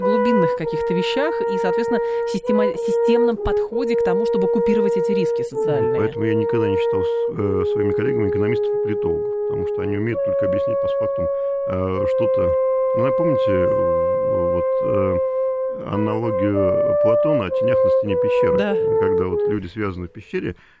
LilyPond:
\new Staff \with { instrumentName = "horn" } { \time 4/4 \tempo 4 = 98 b'4 ais'2. | b'8 ais'4 gis'8 ais'2~ | ais'4 a'4 ais'2 | gis'1~ |
gis'8 cis''2. c''8~ | c''1~ | c''2 b'8 c''8 d''4~ | d''8 c''4 b'4 a'4 gis'8 | }